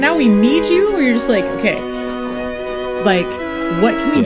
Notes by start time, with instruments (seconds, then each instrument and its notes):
0.00 cello G#3, viola D#4, violin G#4 B4
0.85 cello A#3, viola C#4, violin F#4 C#5
1.70 viola B3, cello B3, violin D#5
2.55 viola F#4, violin B4
3.37 cello C#4, viola E4, violin E5
3.84 violin A#4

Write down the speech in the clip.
now we need you or you're just like okay like what can we Yeah.